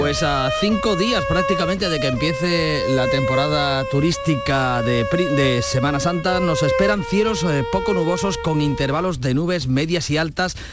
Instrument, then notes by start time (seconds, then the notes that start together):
violin
0.00 D#5
0.70 C#5
1.81 D#5
2.15 C5
4.12 C#5
6.24 C5
6.96 A#4